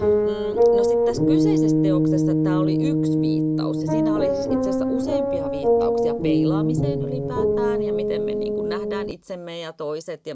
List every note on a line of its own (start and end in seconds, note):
0.00 0.56 G#3
0.56 1.13 A#3
1.17 3.87 D#3
3.87 4.15 D#4
4.18 4.47 C#4
4.48 5.06 C4
5.08 5.62 C#4
5.62 6.19 A#3
6.19 6.77 D#3
6.77 7.34 C#3
7.35 9.08 G#3